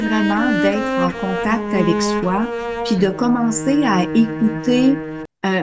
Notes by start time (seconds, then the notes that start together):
0.00 D#4
0.36 D4
0.73 C4
1.10 A#3
1.50 G#3
2.23 A#3
3.00 D#3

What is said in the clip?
vraiment d'être en contact avec soi, puis de commencer à écouter euh,